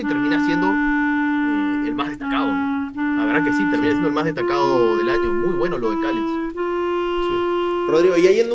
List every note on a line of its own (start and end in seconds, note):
0.00 2.17 D4
2.18 2.90 C#4
2.94 4.35 D4
4.35 5.80 F4
5.80 6.52 E4
6.54 8.34 F4